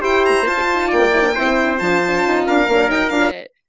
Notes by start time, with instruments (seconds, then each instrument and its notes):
0.00 bassoon E4, horn G4, trumpet C5, violin G5
0.25 violin A#5
0.46 bassoon F4, horn F4, violin A5
0.87 bassoon A#3, trumpet D5, violin G5
1.11 horn E4
1.21 horn D4
1.34 bassoon C4, horn E4, trumpet C5
1.77 bassoon F3, horn F4, violin A5
2.26 bassoon D#4
2.46 bassoon D4, trumpet A#4, violin F5
2.68 bassoon A#3, horn D4
2.89 horn D#4, bassoon D#4, violin G5
3.09 bassoon D4, horn F4, violin F5